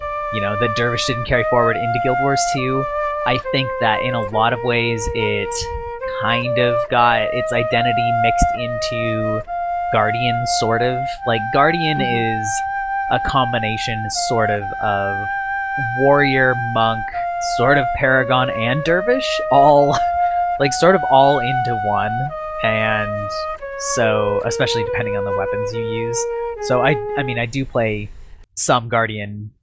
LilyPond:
\new Staff \with { instrumentName = "flute" } { \time 4/4 \tempo 4 = 70 d''4. dis''8 f''4 d''4 | c''4 ais'2 c''8 d''8 | dis''4 f''4 dis''4 f''4~ | f''4 g''2.~ |
g''8 f''8 g''2. | f''4 cis''4 dis''4 f''4 | fis''2 dis''4. cis''8 | b'8 ais'8 b'4 ais'4 gis'4 | }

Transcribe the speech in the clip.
you know that Dervish didn't carry forward into Guild Wars 2. I think that in a lot of ways it kind of got its identity mixed into Guardian, sort of. Like Guardian Mhm. is a combination, sort of, of warrior, monk, sort of paragon, and dervish, all like sort of all into one. And so, especially depending on the weapons you use. So I, I mean, I do play some Guardian.